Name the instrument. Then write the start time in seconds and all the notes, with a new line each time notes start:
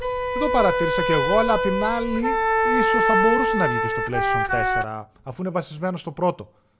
oboe
0.00 B4
2.22 A4
4.12 G4
4.48 F#4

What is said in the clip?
Δεν το παρατήρησα κι εγώ, αλλά απ' την άλλη, ίσως θα μπορούσε να βγει και στο PlayStation 4, αφού είναι βασισμένο στο πρώτο